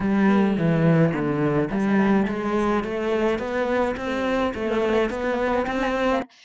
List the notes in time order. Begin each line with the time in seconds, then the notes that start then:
0.00 G3
0.57 E3
1.12 D3
1.70 G3
2.27 G#3
2.84 A3
3.38 B3
3.96 C4
4.54 A3
5.09 B3
5.66 C4